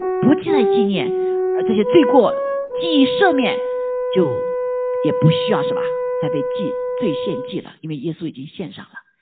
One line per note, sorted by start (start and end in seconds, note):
0.00 0.44 F#4
0.46 0.91 G4
0.92 1.82 F#4
1.82 2.22 B4
2.22 2.67 C#5
2.69 7.66 B4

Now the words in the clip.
不再纪念，而这些罪过记忆赦免，就也不需要是吧？再被记。罪献祭了，因为耶稣已经献上了，